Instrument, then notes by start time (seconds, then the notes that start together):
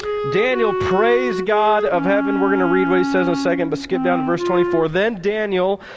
clarinet
0.00 G#4
0.50 F#4
1.46 G#4
1.91 C#4
3.88 C4
4.35 F4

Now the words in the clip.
Daniel praised God of heaven. We're going to read what he says in a second, but skip down to verse 24. Then Daniel